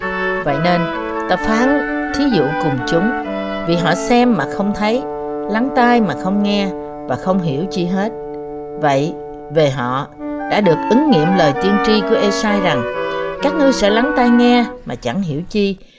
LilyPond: <<
  \new Staff \with { instrumentName = "flute" } { \time 4/4 \tempo 4 = 130 cis''4 e''4 cis''4 fis''4~ | fis''4 g''4 fis''4 e''4~ | e''4 fis''2.~ | fis''1~ |
fis''1~ | fis''2~ fis''8 g''8 a''4 | g''4 fis''4 e''4 d''4 | cis''2 b'2 | }
  \new Staff \with { instrumentName = "oboe" } { \time 4/4 a'4 b'4. a'4.~ | a'4 b'4 fis'4 b'4 | a'1~ | a'1~ |
a'1~ | a'1 | b'8 cis''8 d''4 cis''4. b'8~ | b'4 ais'4 fis'2 | }
  \new Staff \with { instrumentName = "clarinet" } { \time 4/4 fis'4 e'2 d'4~ | d'1 | cis'4 d'2.~ | d'1~ |
d'1~ | d'2. e'4 | d'4 cis'2 d'8 fis'8 | g'4 fis'8 e'8 d'2 | }
  \new Staff \with { instrumentName = "bassoon" } { \time 4/4 fis4 gis4 a4 d4 | d'8 cis'8 b4 a4 g4 | a4 d2.~ | d1~ |
d1~ | d2 d'4 cis'4 | b4 ais2 b4 | e4 fis4 b2 | }
>>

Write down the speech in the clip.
Vậy nên, ta phán thí dụ cùng chúng, vì họ xem mà không thấy, lắng tai mà không nghe và không hiểu chi hết. Vậy, về họ, đã được ứng nghiệm lời tiên tri của Esai rằng, các ngươi sẽ lắng tai nghe mà chẳng hiểu chi,